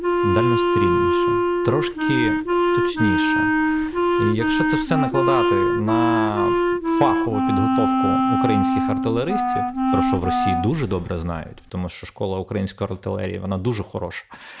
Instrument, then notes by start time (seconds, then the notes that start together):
clarinet
0.00 F4
1.94 D#4
2.45 F4
2.93 D#4
3.92 F4
4.36 D#4
4.86 C4
5.11 F4
5.83 E4
6.32 F4
6.80 E4
7.28 C4
9.25 B3
9.72 C4
10.20 B3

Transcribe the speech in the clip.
дальнострільніша, трошки точніша. І якщо це все накладати на фахову підготовку українських артилеристів, про що в Росії дуже добре знають, тому що школа української артилерії вона дуже хороша.